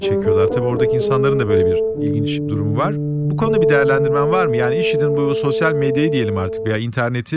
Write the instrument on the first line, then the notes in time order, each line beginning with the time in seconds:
tuba
0.01 G3
0.23 A3
0.50 B3
0.76 A3
0.98 G#3
1.47 A3
1.95 D3
3.44 A3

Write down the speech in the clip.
çekiyorlar. Tabii oradaki insanların da böyle bir ilginç durumu var. Bu konuda bir değerlendirmen var mı? Yani IŞİD'in bu sosyal medyayı diyelim artık veya interneti